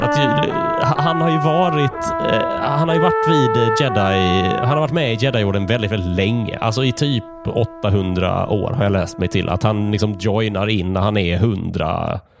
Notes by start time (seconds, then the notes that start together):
0.00 D4
0.49 E4
0.95 F#4
1.92 E4
2.88 A4
3.87 F#4
4.82 E4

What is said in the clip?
Att ju, han har ju varit eh, Han har ju varit vid Jedi... Han har varit med i Jedi-orden väldigt, väldigt länge. Alltså i typ 800 år har jag läst mig till. Att han liksom joinar in när han är 100